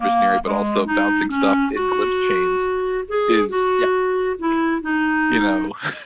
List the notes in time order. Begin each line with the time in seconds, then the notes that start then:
0.00 A#3
0.44 G#3
0.85 D#4
1.28 C#4
1.73 F#4
3.08 G#4
3.48 F#4
4.38 E4
4.81 D#4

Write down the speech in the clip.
Visionary, but also bouncing stuff in glimpse chains is Yeah. you know